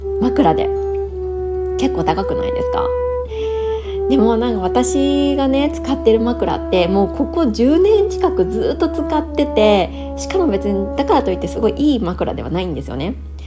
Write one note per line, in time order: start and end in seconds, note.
0.00 1.09 G4
1.09 2.18 F#4
2.18 3.27 B4
3.27 3.82 A4
3.83 4.34 G4
4.34 5.43 F#4
5.45 7.63 E4
7.65 8.72 F#4
8.72 9.27 E4
9.27 9.81 D4
9.82 12.00 C#4